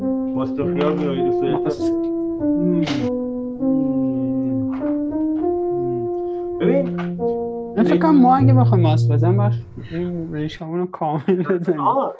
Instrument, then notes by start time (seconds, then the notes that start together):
tuba
0.00 C4
0.61 F3
1.16 F4
1.79 E4
2.39 D4
2.99 B3
3.59 C4
4.80 D4
5.10 D#4
5.41 F4
6.61 F3
7.18 A#3
7.78 F3
8.38 A#2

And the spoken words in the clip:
ماست و خیار میایی رو صورت. ببین. من فکر کنم ما اگه بخوایم ماسک بزنیم وقت این ریشمون رو کامل بزنیم آها